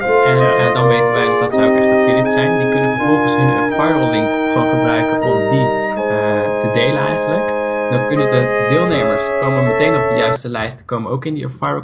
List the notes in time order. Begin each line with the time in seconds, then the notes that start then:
0.00 F4 C5 F5
0.06 A3
0.39 D#5
0.76 A#3 A#4 D5
1.12 G#4
1.49 C4 D#4 G4 D#5
2.21 G#4 G#5
2.97 D4 F4 A#4
3.69 D#4 G5
5.21 G3 A#5
5.94 G#3 C5 G#5
8.15 G#4 D#5
8.90 C#4 C#5 E5
9.65 A4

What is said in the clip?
En Ja. dan weten wij dus dat zij ook echt affiliates zijn. Die kunnen vervolgens hun UpViral link gewoon gebruiken om die te delen eigenlijk. Dan kunnen de deelnemers komen meteen op de juiste lijst, komen ook in die UpViral